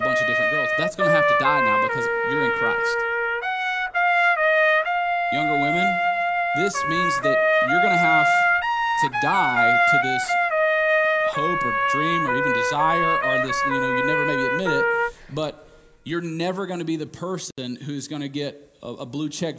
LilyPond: \new Staff \with { instrumentName = "trumpet" } { \time 4/4 \tempo 4 = 127 dis''2 d''4 c''4 | ais'2.~ ais'16 fis''8.~ | fis''16 f''4 dis''4 f''4.~ f''16~ | f''2~ f''16 cis''4 dis''8.~ |
dis''16 f''2 ais''4 gis''8 fis''16~ | fis''16 f''4 fis''8 f''8 dis''4.~ dis''16 | cis''2 b'4 cis''4 | dis''8 cis''8 b'2 ais'4 | }